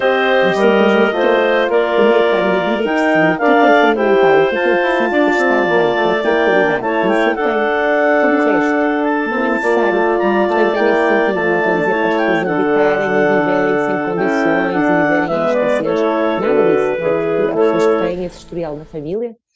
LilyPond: <<
  \new Staff \with { instrumentName = "clarinet" } { \time 4/4 \tempo 4 = 106 dis''2. d''4~ | d''4 g''4 f''4 g''4 | a''2. g''4 | a''8 g''8 fis''2. |
a''2 ais''8 a''8 g''4 | a''4. g''8 fis''2~ | fis''4 g''4 fis''4 e''8 d''8 | cis''4 b'2 cis''4 | }
  \new Staff \with { instrumentName = "clarinet" } { \time 4/4 c''4 ais'4 c''4 ais'4~ | ais'2 d''4 c''4~ | c''4 d''2. | cis''4 a'2.~ |
a'4 d''2.~ | d''4 cis''4 a'2~ | a'2. b'4 | a'2 gis'4 a'4 | }
  \new Staff \with { instrumentName = "horn" } { \time 4/4 g'2 f'2~ | f'4 dis'4 ais'8 a'8 g'4 | f'2. e'8 d'8 | e'4 d'2.~ |
d'8 e'8 f'2 e'4 | f'8 e'16 d'16 e'4 d'2~ | d'4 e'4 d'4 b4 | e'4 fis'4 e'2 | }
  \new Staff \with { instrumentName = "bassoon" } { \time 4/4 c'4 g4 a4 ais4~ | ais4 dis'4 d'4 e'4 | f'8 e'8 d'8 c'8 ais8 a8 ais4 | a4 d'2.~ |
d'8 c'8 ais8 a8 g8 a8 ais4 | a2 d2~ | d4 cis'4 d'4 gis4 | a4 d4 e4 a4 | }
>>